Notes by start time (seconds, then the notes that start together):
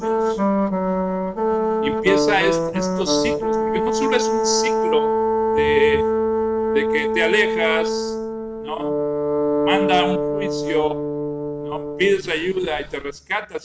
0.00 A3
0.36 G3
0.70 F#3
1.35 A3
2.04 D3
2.36 E3
2.73 F#3
3.04 D3
3.39 A3
8.77 D3